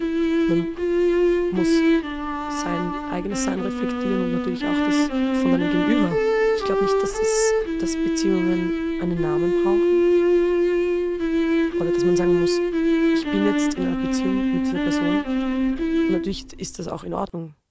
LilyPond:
\new Staff \with { instrumentName = "viola" } { \time 4/4 \tempo 4 = 118 e'4. f'4. e'4 | d'2~ d'8 c'8 b4~ | b4 d'4 c'4 d'4 | a'4 g'4 a'4 e'4~ |
e'2 f'2~ | f'2 e'4 f'4~ | f'4 e'4 d'4 c'4~ | c'4 d'4 c'4 e'4 | }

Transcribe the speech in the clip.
Man muss sein eigenes Sein reflektieren und natürlich auch das von deinem Gegenüber. Ich glaube nicht, dass, das, dass Beziehungen einen Namen brauchen oder dass man sagen muss, ich bin jetzt in einer Beziehung mit dieser Person natürlich ist das auch in Ordnung,